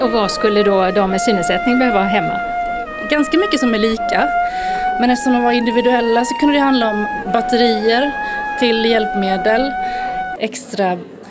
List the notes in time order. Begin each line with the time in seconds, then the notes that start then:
0.00 D#5
1.08 F5
2.85 D#5
3.95 F5
4.49 F#5
5.06 G#5
5.60 A#5
6.67 G#5
7.24 F#5
7.79 G#5
8.87 F#5